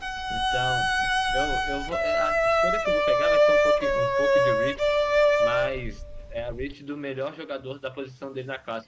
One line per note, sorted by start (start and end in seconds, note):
0.00 1.90 F#5
1.91 2.84 E5
2.84 3.80 D5
3.81 4.76 C#5
4.78 5.73 D5